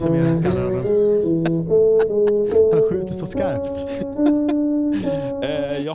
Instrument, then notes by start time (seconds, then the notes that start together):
tuba
0.00 E3
0.44 F#3
0.83 G#3
1.23 E3
1.69 A3
2.08 G#3
2.51 A3
2.91 F#3
3.34 C#4
4.16 D4
5.03 C#4